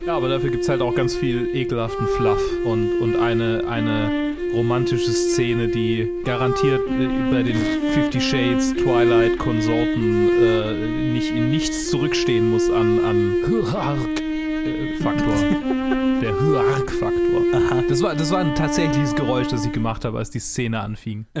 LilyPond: \new Staff \with { instrumentName = "viola" } { \time 4/4 \tempo 4 = 96 f'2. g'4 | f'2 d'4 f'4~ | f'2 g'4 c'4 | dis'8 d'8 c'4 f'4 dis'4 |
f'4 dis'2 f'4~ | f'2 dis'2 | d'4 c'4 g'4 f'4~ | f'4 d'2. | }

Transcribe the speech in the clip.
ja, aber dafür gibt es halt auch ganz viel ekelhaften Fluff und, und eine, eine romantische Szene, die garantiert äh, bei den Fifty Shades Twilight Konsorten äh, nicht in nichts zurückstehen muss an, an äh, Faktor. Der Hörk-Faktor. Aha. Das war, das war ein tatsächliches Geräusch, das ich gemacht habe, als die Szene anfing.